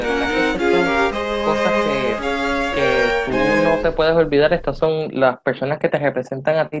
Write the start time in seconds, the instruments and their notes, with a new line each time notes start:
0.00 cello A#3, violin A#4 F#5
0.07 viola C#4
0.30 cello C4, viola D#4
0.56 cello C#4, viola F4, violin G#4 F5
0.85 viola G4, violin A#4
1.10 cello G#3, viola G#4, violin C5 D#5
2.18 cello C#4, violin C#5 F5
2.75 cello A#3, viola A#4, violin G5
3.28 cello G#3, viola D#4, violin C5 G#5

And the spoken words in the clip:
de verdad que estos son cosas que, que tú no te puedes olvidar, estas son las personas que te representan a ti